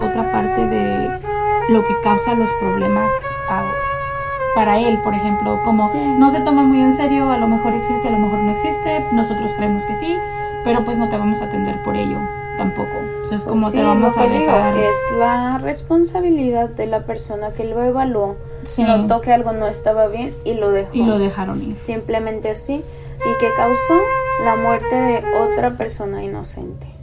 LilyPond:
\new Staff \with { instrumentName = "flute" } { \time 4/4 \tempo 4 = 75 fis'4. gis'8 ais'4. c''8 | cis''4. c''16 ais'16 gis'2~ | gis'1~ | gis'1~ |
gis'4~ gis'16 ais'4 c''4 ais'8.~ | ais'1~ | ais'1~ | ais'4 c''2 ais'8 gis'8 | }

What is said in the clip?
otra parte de lo que causa los problemas para él, por ejemplo, como Sí. no se toma muy en serio, a lo mejor existe, a lo mejor no existe, nosotros creemos que sí, pero pues no te vamos a atender por ello tampoco. O sea, es Pues como sí, te vamos lo a digo, dejar. es la responsabilidad de la persona que lo evaluó. Sí. Notó que algo no estaba bien y lo dejó. Y lo dejaron ir. Simplemente así. Y que causó la muerte de otra persona inocente.